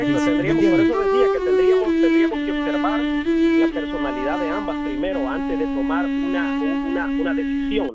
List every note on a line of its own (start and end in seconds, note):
0.00 0.45 D4
0.47 0.93 E4
0.93 1.37 G4
1.37 1.83 F#4
1.85 2.31 E4
2.32 3.25 D4
3.25 3.71 E4
3.72 5.10 D4
5.10 7.89 C#4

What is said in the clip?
es difícil. ¿Me Tendríamos, por eso decía que tendríamos, tendríamos que observar la personalidad de ambas primero antes de tomar una, una, una decisión,